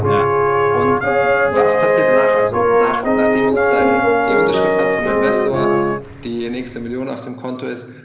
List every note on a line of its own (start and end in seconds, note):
0.00 1.02 C#3
0.00 1.03 F4
0.00 1.00 G#4
0.00 1.00 C#5
1.00 1.51 C#4
1.00 2.52 G#4
1.00 1.52 C#5
1.00 1.50 F5
1.51 2.51 G#3
1.51 2.52 C5
1.51 2.52 D#5
2.52 3.03 A#3
2.52 3.02 F4
2.52 3.02 A#4
2.52 3.02 C#5
3.02 3.51 C4
3.02 3.55 D#4
3.02 4.02 G#4
3.02 3.54 D#5
3.51 3.76 C#4
3.51 5.03 C#4
3.51 4.53 F5
3.79 4.04 C4
4.04 4.27 A#3
4.04 5.02 A#4
4.27 4.51 G#3
4.51 5.01 F#3
4.51 5.53 D#5
5.02 5.51 G#3
5.02 5.51 C4
5.02 5.27 G#4
5.28 5.49 F#4
5.49 6.01 C#3
5.49 6.01 G#3
5.49 5.99 F4
5.49 6.03 C#5